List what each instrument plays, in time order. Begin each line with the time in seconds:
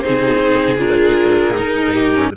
0.00 cello C4, viola D#4, violin G#4 C5
0.77 cello D4, viola F4, violin A#4
1.56 cello D#4, viola D#4
1.92 violin G4
2.14 viola C#4